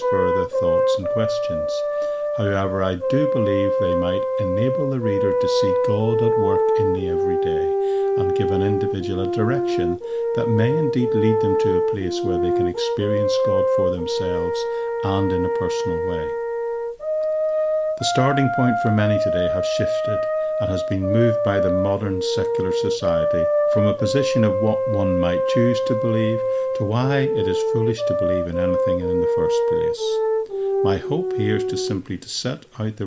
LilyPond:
\new Staff \with { instrumentName = "horn" } { \time 4/4 \tempo 4 = 60 b'8 c''8 d''2 c''4~ | c''4 b'4 a'4 g'4~ | g'4 f'4 ais'4 a'4 | f'8. ais'16 c''4 ais'2~ |
ais'4 dis''4 f''4 dis''4~ | dis''4 d''4 ais'4 d''4 | c''2. a'4 | d''8 c''8 ais'4 a'8 g'8 fis'4 | }